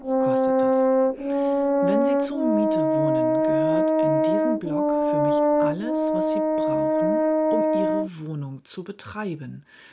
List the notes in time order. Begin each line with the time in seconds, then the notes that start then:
0.00 C4
1.17 C#4
2.29 D#4
4.64 D4
5.76 D#4